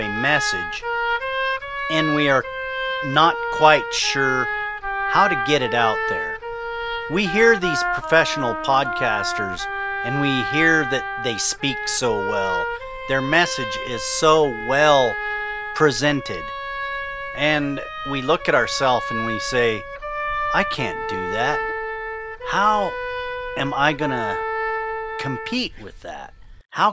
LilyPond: \new Staff \with { instrumentName = "oboe" } { \time 4/4 \tempo 4 = 75 gis'4 ais'8 c''8 cis''4 c''4 | ais'4 gis'4 g'4 a'4 | ais'4 g'8 f'8 dis'4 f'4 | g'2~ g'8 gis'8 ais'4 |
c''2 gis'2 | cis''2 dis''4 cis''4~ | cis''4 d''4 a'2 | b'2 a'2 | }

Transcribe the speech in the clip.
a message, and we are not quite sure how to get it out there we hear these professional podcasters and we hear that they speak so well. Their message is so well presented. And we look at ourselves and we say, I can't do that. How am I going to compete with that? How